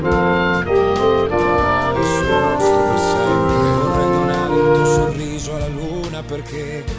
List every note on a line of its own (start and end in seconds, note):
0.00 0.65 F3
0.00 0.64 C4
0.00 0.64 A4
0.00 0.65 F5
0.64 0.98 G3
0.64 0.96 A#3
0.64 1.28 G4
0.64 1.29 D#5
0.96 1.30 A3
0.96 1.28 C4
1.28 1.94 A#3
1.28 1.92 D4
1.28 1.60 F4
1.28 1.94 D5
1.60 2.24 A#4
1.94 2.26 E3
1.94 2.26 G4
1.94 2.58 C5
2.25 2.57 F#3
2.25 3.22 D4
2.25 2.55 A4
2.55 2.90 G3
2.55 3.83 G4
2.55 3.84 A#4
2.90 3.22 F3
3.24 3.55 E3
3.24 4.50 C4
3.55 3.84 C3
3.84 4.45 F3
3.84 5.12 F4
3.84 4.48 A4
4.45 5.09 D3
4.45 5.14 A#3
4.45 5.12 A#4